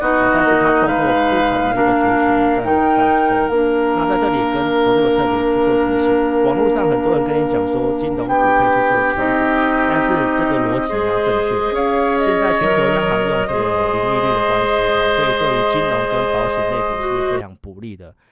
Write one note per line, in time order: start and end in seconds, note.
0.00 0.44 B3
0.00 1.73 D#4
0.00 0.87 F#4
0.00 0.87 D#5
0.44 0.86 A#3
0.86 1.73 G#3
0.86 1.74 B4
0.86 2.61 F5
1.73 2.62 A#3
1.73 2.60 D4
1.73 8.28 A#4
2.63 3.48 D#3
2.63 3.50 D#4
2.63 3.48 G5
3.48 8.26 A#3
3.48 9.15 D4
3.48 8.27 F5
8.27 9.14 B3
8.27 10.88 G4
8.27 9.14 G5
9.16 10.90 C4
9.16 10.88 D#4
9.16 11.75 D#5
10.88 11.71 G#3
10.88 12.62 G#4
10.88 11.74 C5
11.71 12.58 C#4
11.71 13.47 C#5
11.71 12.18 F5
12.18 17.39 D#5
12.61 13.48 F#3
12.61 13.49 A#4
13.47 16.97 G#4
13.47 17.38 C5
13.53 17.41 G#3
16.99 17.41 F#4